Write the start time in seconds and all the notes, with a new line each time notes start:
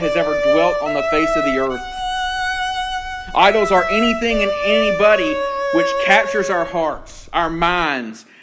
0.00 D5
0.85 E5
1.69 F#5
3.38 E5
4.29 D5
5.12 C#5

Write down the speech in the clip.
has ever dwelt on the face of the earth. Idols are anything and anybody which captures our hearts, our minds,